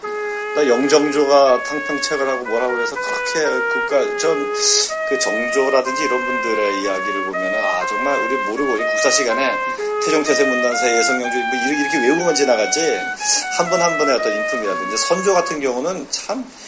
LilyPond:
\new Staff \with { instrumentName = "trumpet" } { \time 4/4 \tempo 4 = 123 gis'2. cis''4~ | cis''4 b'8 ais'8 b'4 ais'4 | gis'2 dis''2 | c''2 cis''4 dis''4 |
c''4. cis''8 dis''4 c''4 | gis'4 dis''4 f''4 g''4 | gis''4 fis''2 gis''8 fis''8 | e''4 dis''4 cis''2 | }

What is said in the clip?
나 영정조가 탕평책을 하고 뭐라고 해서 그렇게 국가 전 그 정조라든지 이런 분들의 이야기를 보면은 아 정말 우리 모르고 국사 시간에 태종태세 문단세 예성영조 뭐 이렇게, 이렇게 외우고만 지나갔지 한 분 한 분의 어떤 인품이라든지 선조 같은 경우는 참